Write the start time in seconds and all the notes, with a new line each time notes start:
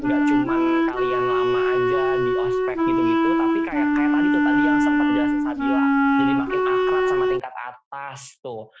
0.00 D4
0.44 E4
0.93 F#4
2.74 E4
3.72 D4
5.55 C#4
6.47 F#4